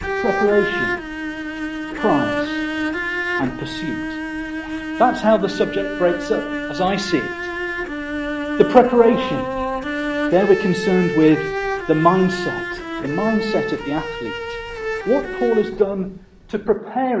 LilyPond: \new Staff \with { instrumentName = "cello" } { \time 4/4 \tempo 4 = 122 g'4 f'4 dis'2 | d'4 dis'4 f'4 dis'4~ | dis'2. d'4~ | d'2 f'2 |
d'2 c'2 | d'4 a'2 g'4 | f'2 e'8 a'4. | ais'2 a'8 g'8 fis'4 | }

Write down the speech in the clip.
preparation, prize, and pursuit. That's how the subject breaks up, as I see it. The preparation, there we're concerned with the mindset, the mindset of the athlete. What Paul has done to prepare